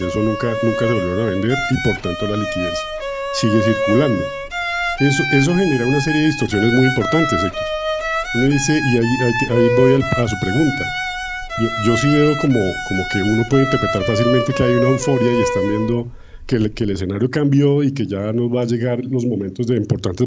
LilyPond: \new Staff \with { instrumentName = "violin" } { \time 4/4 \tempo 4 = 120 cis''2. f''8 fis''8 | dis''2 cis''2~ | cis''4 f''4 g''4 gis''4~ | gis''4 fis''4 e''4 dis''4 |
e''8 fis''8 gis''4 a''4 b'4 | e''8 fis''2~ fis''8 e''4~ | e''4 fis''2 e''4 | d''4 cis''4 b'2 | }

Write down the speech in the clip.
eso nunca, nunca se volvieron a vender y por tanto la liquidez sigue circulando. Eso, eso genera una serie de distorsiones muy importantes, Héctor. Uno dice, y ahí, ahí, voy a su pregunta, yo, sí veo como, como que uno puede interpretar fácilmente que hay una euforia y están viendo que el escenario cambió y que ya nos va a llegar los momentos de importantes